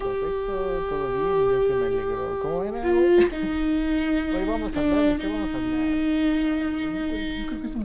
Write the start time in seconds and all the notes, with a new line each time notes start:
0.00 G4
2.82 F4
3.31 D#4
4.74 D4
5.18 D#4